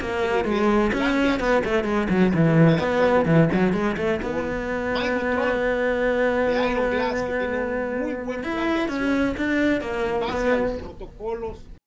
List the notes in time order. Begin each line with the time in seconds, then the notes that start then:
0.00 A#3
0.44 G#3
0.92 C#4
1.39 B3
1.64 A3
1.84 G#3
2.09 F#3
2.34 E3
2.78 B3
3.25 E3
3.52 F#3
3.72 G#3
3.97 A3
4.22 B3
8.43 E4
8.88 C#4
9.37 D4
9.81 A#3
10.30 B3